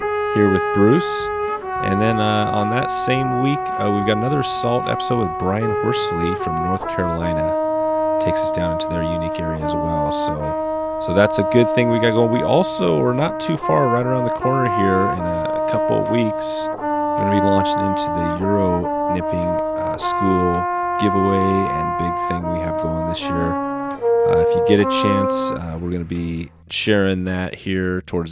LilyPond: \new Staff \with { instrumentName = "trombone" } { \time 4/4 \tempo 4 = 75 gis'2 fis'2~ | fis'2. gis'4 | fis'8 e'8 dis'2. | d'4 dis'2.~ |
dis'4 f'8 dis'8 f'4 dis'4~ | dis'4 d'2 dis'8 d'8 | dis'4 f'2. | dis'4 cis'4 ais4 c'4 | }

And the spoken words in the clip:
here with Bruce. And then uh, on that same week, uh, we've got another salt episode with Brian Horsley from North Carolina. Takes us down into their unique area as well. So. So that's a good thing we got going. We also are not too far, right around the corner here in a, a couple of weeks. We're going to be launching into the Euro Nymphing uh, School giveaway and big thing we have going this year. Uh, if you get a chance, uh, we're going to be sharing that here towards